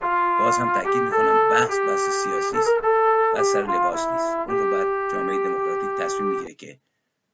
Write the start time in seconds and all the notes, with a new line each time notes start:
0.02 F4
0.84 G4
1.11 A4
1.68 G4
2.53 A4
2.65 A#4
2.82 A4
3.36 G4
3.67 F4
3.93 E4
4.48 G4